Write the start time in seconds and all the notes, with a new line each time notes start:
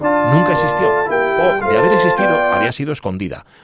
0.00 D4 F4 D5 A5
0.54 A#3
0.80 A3
1.05 A#3 E4 G4 G5
1.36 G3
1.60 A3 F4 C5 F5
1.77 A5
2.16 B3 D5 G5